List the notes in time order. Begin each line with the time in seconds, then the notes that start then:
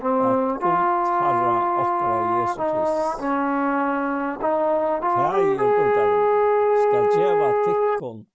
0.00 C4
0.60 F4
2.57 D#4
3.18 C#4
4.41 D#4
5.01 F4
5.31 G4
5.57 G#4